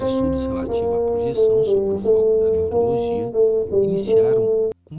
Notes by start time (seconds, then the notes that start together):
0.00 C4
0.67 A#3
1.35 A3
1.66 G3
2.04 A3
2.70 A#3
3.33 A3
3.71 G3
4.06 A3